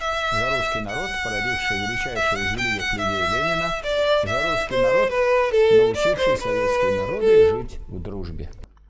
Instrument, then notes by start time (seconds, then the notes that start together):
violin
0.00 E5
0.89 F#5
2.15 E5
2.35 F#5
2.58 G5
2.79 F#5
2.98 E5
3.83 D5
4.26 E5
4.70 C5
5.10 B4
5.51 A4
5.94 D5
6.17 C5
6.40 B4
7.19 A4